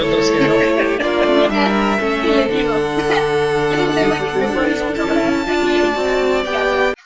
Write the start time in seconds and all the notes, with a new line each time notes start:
0.00 A3 E4 A4 C#5
0.76 G4
0.98 A#3 D4 F4 D5
1.24 A3
1.48 G3 A#4 E5
1.97 A3 C#4 A4
2.48 D3 D4 F#5
4.46 D4
4.93 C#4 E4 A5
5.46 D4 F4 D5
5.93 C4 F#4
6.45 B3 G4 G5